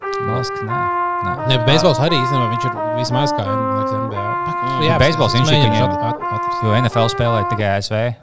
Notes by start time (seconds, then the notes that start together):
0.02 G4
0.69 F4
1.37 D#4
2.08 F4
2.75 D#4
3.10 D4
3.43 C4
4.15 F4
5.50 D4
6.20 F4
6.92 G4
7.25 F4